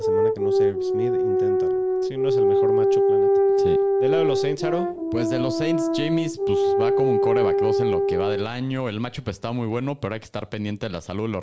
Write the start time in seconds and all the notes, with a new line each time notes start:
0.00 A4
0.37 G4
0.72 F#4
2.13 G4
4.59 F4
4.96 E4
6.37 G4